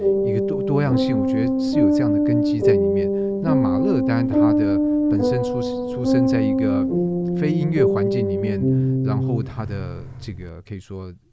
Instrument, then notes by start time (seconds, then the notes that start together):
tuba
0.00 G3
0.88 C4
1.72 D4
2.60 G3
3.45 C4
4.32 D4
5.19 B3
6.03 C4
6.90 F3
7.75 G3
8.59 C3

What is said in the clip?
一个多多样性，我觉得是有这样的根基在里面。那马勒丹他的本身出出生在一个非音乐环境里面，然后他的这个可以说